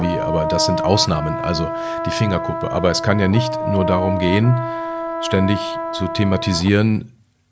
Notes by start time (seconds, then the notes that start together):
0.00 D#4
1.09 E4
3.33 D#4
4.42 E4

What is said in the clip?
wie, aber das sind Ausnahmen, also die Fingerkuppe. Aber es kann ja nicht nur darum gehen, ständig zu thematisieren,